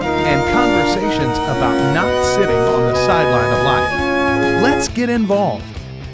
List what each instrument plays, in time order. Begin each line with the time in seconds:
0.00 bassoon D#4, horn F4, flute A#4, violin F5
0.49 bassoon D4
1.00 horn D#4, bassoon D#4, violin F#5
1.49 bassoon C#4, horn F4
1.96 bassoon B3, horn F#4, flute D#5
2.46 bassoon A#3
2.90 bassoon B3, violin G#5
3.90 bassoon C#4, horn F4, flute C#5
4.36 flute G#4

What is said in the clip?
and conversations about not sitting on the sideline of life. Let's get involved.